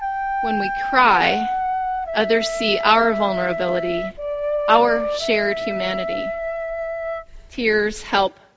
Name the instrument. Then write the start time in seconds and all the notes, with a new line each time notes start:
flute
0.00 G5
1.07 F#5
2.05 E5
4.17 D5
5.19 E5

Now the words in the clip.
When we cry, others see our vulnerability, our shared humanity. Tears help